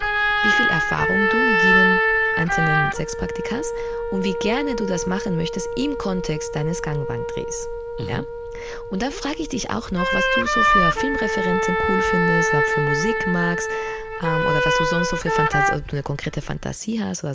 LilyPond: \new Staff \with { instrumentName = "oboe" } { \time 4/4 \tempo 4 = 122 gis'2 a'2~ | a'4 g'4 ais'2~ | ais'1~ | ais'1~ |
ais'1~ | ais'16 c''4 d''4 a'4.~ a'16~ | a'1~ | a'4 b'2 a'8 g'8 | }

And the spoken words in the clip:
wie viel Erfahrung du mit jedem einzelnen Sexpraktik hast und wie gerne du das machen möchtest im Kontext deines Gangbang-Drehs, mhm. ja. Und dann frage ich dich auch noch, was du so für Filmreferenzen cool findest oder für Musik magst ähm, oder was du sonst so für Fantasie, ob du eine konkrete Fantasie hast oder